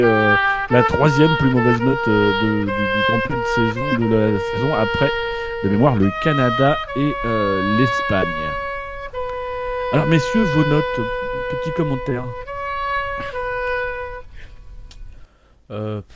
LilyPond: \new Staff \with { instrumentName = "oboe" } { \time 4/4 \tempo 4 = 135 g'4. a'8 ais'4. a'8 | ais'2 c''4. ais'8~ | ais'8 c''8 ais'2.~ | ais'4. dis''2 cis''8~ |
cis''1~ | cis''8 b'2.~ b'8~ | b'1 | cis''2 b'2 | }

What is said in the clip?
euh, la troisième plus mauvaise note euh, de, du, du Grand Prix de saison de la saison après, de mémoire, le Canada et euh, l'Espagne. Alors messieurs, vos notes, petit commentaire. Euh,